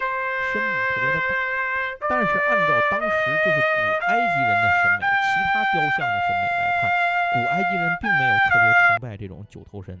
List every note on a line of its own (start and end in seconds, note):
0.00 1.98 C5
2.00 3.00 D5
3.00 4.00 D#5
4.00 5.00 F5
5.01 6.00 G5
6.00 8.00 F5
8.02 8.50 G5
8.50 8.97 F5